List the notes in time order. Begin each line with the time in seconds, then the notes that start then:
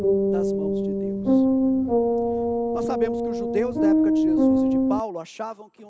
0.00 G3
1.25 C4
1.88 A#3
3.75 D#4
4.36 C4